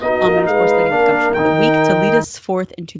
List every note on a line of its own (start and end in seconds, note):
0.00 0.24 B3
0.00 0.90 D#4
0.00 0.44 D#5
0.06 0.49 F#4
0.24 0.46 A#3
0.46 0.90 G#3
0.46 0.92 B4
0.46 1.33 F5
0.90 1.35 A#3
0.90 1.34 D4
0.90 2.24 A#4
1.33 2.24 D#3
1.33 2.24 D#4
1.33 2.22 G5